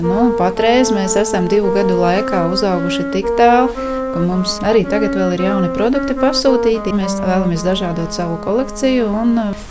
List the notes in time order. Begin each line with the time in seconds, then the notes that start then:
0.02 A#3
0.54 A3
1.61 A#3
2.13 C4
2.67 C#4
3.21 A#3
3.74 C4
4.28 G#3
4.81 C#4
5.36 C4
5.91 C#4
6.15 C4
6.45 A#3
6.72 G#3
6.99 G3
7.52 G#3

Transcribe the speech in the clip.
Nu, patreiz mēs esam divu gadu laikā uzauguši tik tālu, ka mums arī tagad vēl ir jauni produkti pasūtīti. Mēs vēlamies dažādot savu kolekciju, un uh,